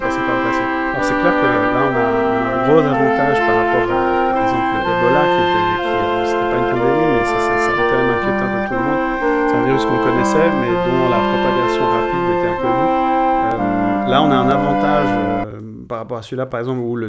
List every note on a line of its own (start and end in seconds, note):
0.00 0.96 C4
0.00 0.95 E4
0.00 2.90 G4
0.00 0.96 C5
0.95 1.92 B3
0.95 1.92 D4
0.95 1.91 D5
1.91 2.40 A#3
1.91 3.36 C4
1.91 2.88 E5
2.45 2.93 C4
2.89 3.86 A3
2.89 3.87 A4
2.89 3.85 F5
3.36 4.32 F4
3.86 4.83 C4
3.86 4.34 A#4
3.86 4.83 G5
4.32 4.80 E4
4.32 6.75 C5
4.81 5.81 F3
4.81 8.68 F4
4.81 5.77 A5
5.77 6.77 A3
5.77 7.71 F5
6.75 7.25 A#3
6.75 8.68 D5
7.25 7.73 A3
7.75 8.21 A#3
7.75 10.65 G5
8.21 8.69 G3
8.69 9.18 C4
8.69 9.19 E4
8.69 14.51 C5
9.19 9.68 A#3
9.19 9.67 D4
9.67 10.16 A3
9.67 10.64 E4
10.16 10.64 G3
10.64 11.10 F3
10.64 12.58 F4
10.64 12.59 A5
11.10 11.59 G3
11.60 12.08 A3
12.10 12.56 F3
12.56 13.53 C4
12.56 13.54 E4
12.56 13.56 G5
13.54 15.44 G3
13.54 14.03 D4
13.54 15.44 F5
14.06 14.51 C4
14.51 15.44 D4
14.51 15.44 B4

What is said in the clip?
passé par le passé Alors c'est clair que là on a, on a un gros avantage par rapport à par exemple Ebola qui était qui bon c'était pas une pandémie mais ça ça a quand même inquiété un peu tout le monde. C'est un virus qu'on connaissait mais dont la propagation rapide était inconnue. Euh, là on a un avantage euh, par rapport à celui-là par exemple où le